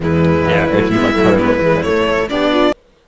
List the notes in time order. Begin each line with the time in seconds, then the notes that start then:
0.00 E2 G#3 E4 B4
0.44 E3
0.70 F#3 A3
0.90 G#3 B3 E5
1.14 F#3 A3
1.36 G#3 B3 B4
1.60 E3 G#3
1.82 A3 C#5
2.07 A4
2.29 B3 D4 G4 D5
2.51 F4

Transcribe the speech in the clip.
Uh, Yeah. if you like cut out all the credits and everything.